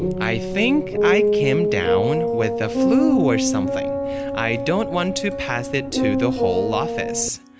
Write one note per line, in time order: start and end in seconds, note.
0.00 0.91 F#3
0.92 1.83 G#3
1.83 2.74 A#3
2.74 3.63 C4
3.63 5.90 C#4
5.95 6.36 C4
6.36 7.27 A#3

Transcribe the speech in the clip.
I think I came down with the flu or something. I don't want to pass it to the whole office.